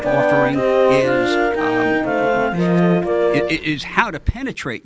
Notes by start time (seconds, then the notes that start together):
0.00 B3 D4 D5 G5
0.53 C4 G4 C5 D#5
1.01 D4 F4 F5
1.28 A#4
1.54 D#4 G5
2.04 A3 C5 F5
2.30 C4
2.52 F3 F4 A#4
2.58 D#5
2.80 A4
3.03 A#3 A#4 D5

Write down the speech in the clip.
offering is um, is how to penetrate